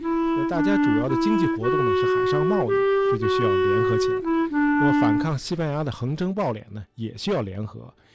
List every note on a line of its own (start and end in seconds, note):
0.00 0.52 E4
0.52 1.05 D4
1.05 1.58 E4
1.60 2.65 F#4
2.65 3.18 G4
3.18 4.21 F#4
4.21 4.48 E4
4.48 5.27 D4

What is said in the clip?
那大家主要的经济活动呢是海上贸易，这就需要联合起来。那么反抗西班牙的横征暴敛呢，也需要联合。